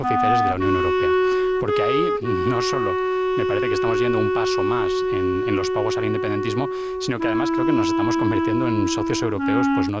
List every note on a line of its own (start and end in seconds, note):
0.02 0.57 B3
0.57 1.64 F#4
1.64 2.19 G#4
2.21 7.17 F#4
7.17 9.35 E4
9.35 9.89 C#4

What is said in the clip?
oficiales de la Unión Europea. Porque ahí no solo me parece que estamos yendo un paso más en, los pagos al independentismo, sino que además creo que nos estamos convirtiendo en socios europeos pues no